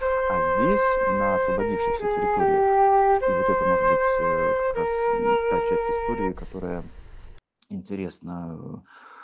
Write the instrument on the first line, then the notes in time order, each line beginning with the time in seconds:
flute
0.00 C5
1.58 A#4
1.99 G#4
2.39 G4
3.21 C5
4.74 A#4